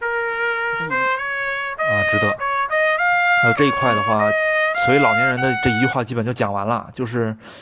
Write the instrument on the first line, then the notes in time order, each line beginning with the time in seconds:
trumpet
0.01 A#4
0.90 C5
1.17 C#5
1.78 D#5
2.39 C#5
2.69 D#5
2.97 F5
3.56 C#5
4.18 D#5
4.74 F5
5.36 F#5